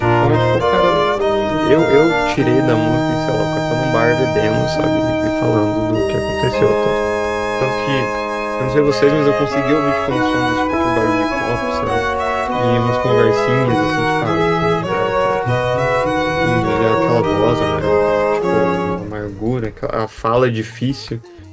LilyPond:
<<
  \new Staff \with { instrumentName = "violin" } { \time 4/4 \tempo 4 = 101 ais'8 c''8 d''4 dis''4 f''4 | g''1~ | g''2 ais''4 gis''4~ | gis''2. dis''4 |
e''4 fis''4 gis''2 | fis''8 e''8 dis''4. e''8 fis''4 | e''4 cis''4 dis''8 e''8 fis''4 | cis''4 dis''4 c''4 cis''4 | }
  \new Staff \with { instrumentName = "saxophone" } { \time 4/4 f'4 ais'2.~ | ais'1~ | ais'2. c''4~ | c''1 |
cis''4 b'2 cis''4~ | cis''4 b'2~ b'8 ais'8 | gis'4 ais'4 b'2 | ais'2 gis'2 | }
  \new Staff \with { instrumentName = "trombone" } { \time 4/4 d'8 dis'8 f'4 dis'4. d'8 | dis'1~ | dis'1~ | dis'2. gis'4~ |
gis'4 fis'4 e'2 | fis'2 gis'4 fis'4 | gis'4 fis'2.~ | fis'4 g'4 dis'4 cis'4 | }
  \new Staff \with { instrumentName = "tuba" } { \time 4/4 ais,4 ais8 gis8 g8 dis8 ais4 | dis1 | dis'2 g4 gis4~ | gis1 |
cis'4 dis'4 e'8 dis'8 cis'8 b8 | ais4 b4 gis4 dis4 | e4 fis4 b,8 cis8 dis8 e8 | fis8 e8 dis4 gis4 f4 | }
>>